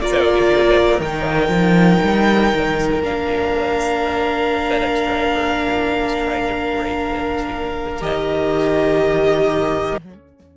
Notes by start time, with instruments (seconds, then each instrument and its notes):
0.00 cello A#3, viola F4, violin A#4 D5
0.99 cello D#3, viola D#4, violin G5
1.48 cello F3
2.03 cello G3
2.53 cello D#3
3.02 cello A#3, viola D4, violin F5
8.01 cello D#3, viola G4, violin D#5